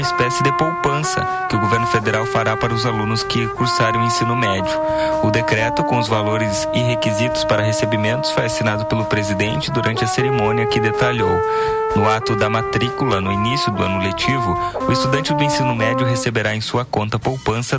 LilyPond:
\new Staff \with { instrumentName = "trombone" } { \time 4/4 \tempo 4 = 118 f'2 fis'4 f'4 | g'2. f'4~ | f'4 dis'2 d'4 | dis'1~ |
dis'2. e'8 fis'8 | gis'2 a'2 | g'2 f'4 e'4 | f'4 c'4 d'4 c'4 | }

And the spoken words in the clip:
espécie de poupança que o governo federal fará para os alunos que cursarem o ensino médio. O decreto com os valores e requisitos para recebimentos foi assinado pelo presidente durante a cerimônia que detalhou. No ato da matrícula, no início do ano letivo, o estudante do ensino médio receberá em sua conta poupança